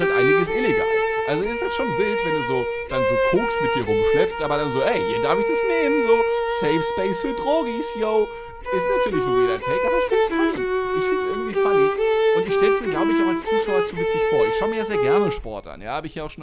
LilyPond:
\new Staff \with { instrumentName = "violin" } { \time 4/4 \tempo 4 = 125 g'4 a'2 ais'4~ | ais'2 c''4 ais'4 | a'4 ais'2.~ | ais'1~ |
ais'2 b'4 fis'4 | b'4 a'8 e'8 fis'2 | g'4 a'4 g'8. fis'16 e'4 | a'8 gis'8 a'2 gis'4 | }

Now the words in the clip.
halt einiges illegal. Also ist halt schon wild, wenn du so dann so Koks mit dir rumschleppst, aber dann so, ey, hier darf ich das nehmen, so Safe Space für Drogis, yo. Ist natürlich ein weirder Take, aber ich find's funny. Ich find's irgendwie funny. Und ich stelle es mir, glaube ich, auch als Zuschauer zu witzig vor. Ich schaue mir ja sehr gerne Sport an. Ja, habe ich ja auch schon